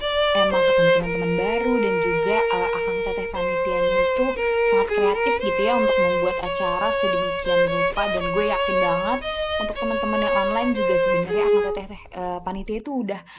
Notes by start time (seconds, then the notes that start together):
0.00 D5
0.50 C5
1.02 A#4
3.34 C5
4.36 A#4
4.89 G#4
5.14 A#4
5.39 C5
6.43 C#5
7.45 C5
7.67 C#5
7.95 D#5
8.19 C#5
9.21 D#5
9.75 C#5
10.74 C5
11.28 G#4